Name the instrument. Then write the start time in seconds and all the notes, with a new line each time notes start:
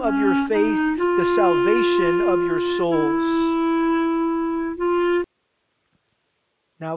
clarinet
0.00 C#4
0.50 D#4
0.96 F4
2.87 E4
4.77 F4